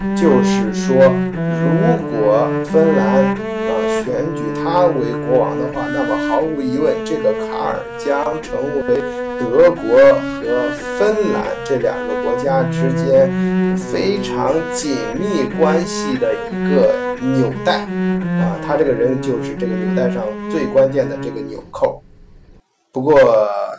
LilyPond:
\new Staff \with { instrumentName = "cello" } { \time 4/4 \tempo 4 = 89 g4 fis4 e4 d4 | g4 a4 d2~ | d8 d'4 a2 ais8~ | ais8 b2 cis'4 d'8 |
b8 gis8 ais8 b4 e4 fis8~ | fis8 b,4 b8 ais8 gis8 fis8 gis8 | ais8 fis8 b8 ais8 gis8 fis8 f8 dis8 | cis4 fis4 gis4 cis4 | }